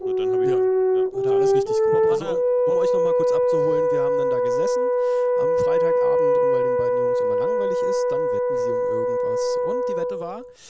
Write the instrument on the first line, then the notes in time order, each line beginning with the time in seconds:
horn
0.00 F#4
1.13 G4
1.65 A4
2.24 B4